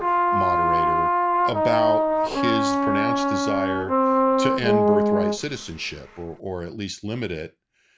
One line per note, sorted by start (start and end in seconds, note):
0.00 1.53 F4
1.53 2.30 D#4
2.33 3.87 C#4
3.87 4.60 C4
4.60 5.37 G#3